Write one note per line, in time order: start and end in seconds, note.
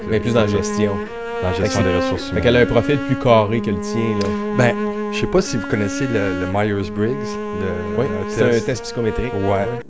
0.00 1.07 G#3
1.07 1.61 A#3
1.61 2.15 C4
2.18 3.27 C#4
3.27 5.44 G#3
5.44 6.54 C#4
6.55 8.72 G#3
8.72 9.81 A#3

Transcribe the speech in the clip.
là, Mais plus dans la gestion. Dans la gestion Fait des ressources Fait humaines. qu'elle a un profil plus carré que le tien, là. Ben, je sais pas si vous connaissez le, le Myers-Briggs. Le Oui, euh, c'est un test psychométrique. Ouais.